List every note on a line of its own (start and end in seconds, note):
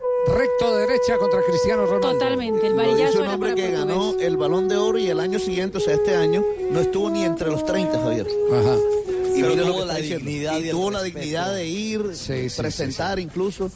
0.00 2.45 B4
2.45 3.27 A4
3.28 5.74 F#4
5.74 6.56 G#4
6.56 6.97 F#4
6.97 7.38 E4
7.38 8.20 D#4
8.22 9.04 G#4
9.04 9.86 F#4